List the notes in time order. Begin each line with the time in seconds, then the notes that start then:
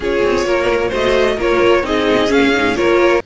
0.00 C#4 F4 G#4 C#5
0.23 C4
0.45 A#3 A#4
0.88 A3 F#4 C5 D#5
1.37 A#3 F4 A#4 C#5
1.83 C4 D#4 G#4 D#5
2.28 C#4 F5
2.53 D#4
2.74 A#3 F4 A#4 C#5